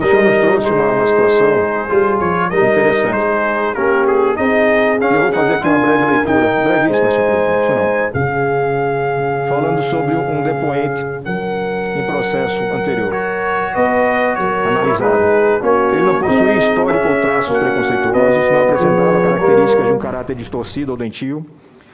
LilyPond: <<
  \new Staff \with { instrumentName = "trumpet" } { \time 4/4 \tempo 4 = 96 dis''4 c''2~ c''8 cis''8 | dis''4 c''4 ais'8 gis'8 dis''4 | f''8 fis''8 gis''4 g''4 gis''4~ | gis''4 f''2.~ |
f''2 fis''2~ | fis''4 cis''4 dis''4 cis''4 | b'4 cis''4 dis''4 e''4 | fis''4 dis''4 cis''2 | }
  \new Staff \with { instrumentName = "horn" } { \time 4/4 ais'4 gis'2. | ais'4 gis'4 g'4 gis'4~ | gis'4 ais'2 c''4~ | c''4 gis'2.~ |
gis'2 ais'2~ | ais'2 b'4 ais'4 | gis'4 fis'4 gis'2 | fis'2 gis'4 ais'4 | }
  \new Staff \with { instrumentName = "trombone" } { \time 4/4 dis'2. f'4 | dis'2 cis'4 dis'4 | cis'8 dis'8 f'4 dis'2~ | dis'4 cis'2.~ |
cis'1~ | cis'4 fis'2~ fis'8. e'16 | dis'4 cis'4 dis'4 cis'4~ | cis'4 b2 ais4 | }
  \new Staff \with { instrumentName = "tuba" } { \time 4/4 g4 gis2 g8 f8 | g4 gis4 ais4 c'4 | cis'4 d'4 dis'4 gis4~ | gis4 cis2.~ |
cis2 fis2~ | fis2 b4 fis4 | gis4 ais4 c'4 cis'4 | ais4 b4 f4 g4 | }
>>